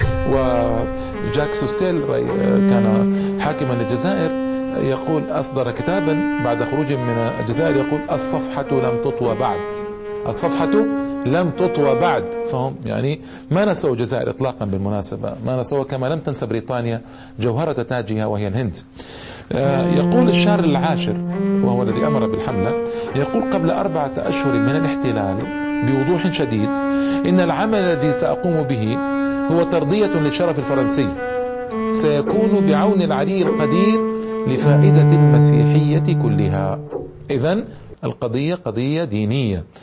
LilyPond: \new Staff \with { instrumentName = "double bass" } { \time 4/4 \tempo 4 = 52 c'4 gis4 g4 c'4~ | c'4 d'4 dis'8 d'8 c'8 ais8 | gis4 cis'4 ais4 c'4~ | c'1~ |
c'4 f4. g8 a8 ais8 | c'4 cis'4 d'4 cis'4 | b4 cis'4 d'8 cis'8 b8 a8 | g4 a4 d2 | }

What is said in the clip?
وجاك سوستيل كان حاكما للجزائر يقول أصدر كتابا بعد خروجه من الجزائر يقول الصفحة لم تطوى بعد. الصفحة لم تطوى بعد. فهم؟ يعني ما نسوا الجزائر اطلاقا بالمناسبة. ما نسوا كما لم تنسى بريطانيا جوهرة تاجها وهي الهند. آه، يقول الشهر العاشر وهو الذي أمر بالحملة يقول قبل أربعة أشهر من الاحتلال بوضوح شديد إن العمل الذي سأقوم به هو ترضية للشرف الفرنسي. سيكون بعون العلي القدير لفائدة المسيحية كلها. اذا القضية قضية دينية